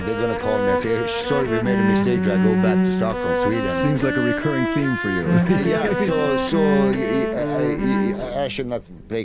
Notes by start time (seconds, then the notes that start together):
0.00 A#3
0.40 B3
0.83 A#3
1.24 B3
1.45 A3
1.64 G3
2.06 F#3
3.10 B3
3.53 C4
4.00 D4
4.41 E4
4.82 F4
5.25 F3
5.48 G3
5.64 A3
5.87 B3
6.08 C4
6.50 G3
6.95 A3
7.37 D3
7.77 G3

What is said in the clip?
they're gonna call me and say, "Sorry, we made a mistake. I go back to Stockholm, Sweden." Seems like a recurring theme for you. yeah, so so I, I I should not play